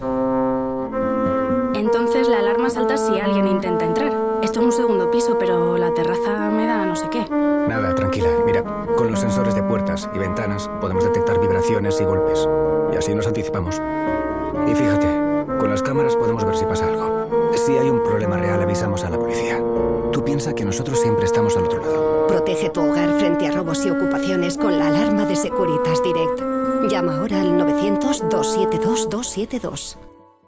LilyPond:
\new Staff \with { instrumentName = "bassoon" } { \time 4/4 \tempo 4 = 66 c4 c'4 ais4 a8 g8 | a4 ais2 dis'4 | d'8 c'8 ais8 gis16 ais16 g4 gis4 | ais4 dis2 dis'4 |
d'4 c'8 ais8 a4 ais4 | f4 ais,2 ais4 | dis4 d'4 cis'4 d'4 | b4 c'4 d'4 a4 | }